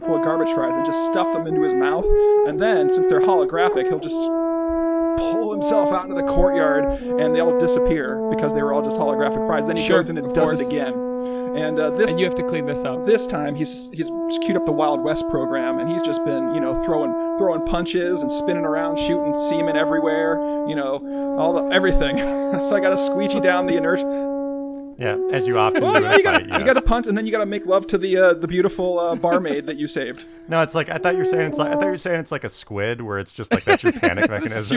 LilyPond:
\new Staff \with { instrumentName = "horn" } { \time 4/4 \tempo 4 = 60 e'4. fis'8 gis'8 fis'4 gis'16 fis'16 | e'4. d'8 cis'4 b4 | a2 b2~ | b2 e'2~ |
e'2 d'2~ | d'4 cis'2.~ | cis'4 fis'4 e'2~ | e'2. fis'8 d'8 | }